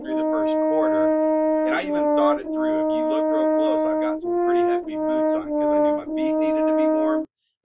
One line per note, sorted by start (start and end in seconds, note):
0.00 1.80 D#4
1.81 2.41 D4
2.44 4.22 D#4
4.22 4.82 F4
4.82 5.42 D#4
5.43 6.03 D4
6.06 7.25 D#4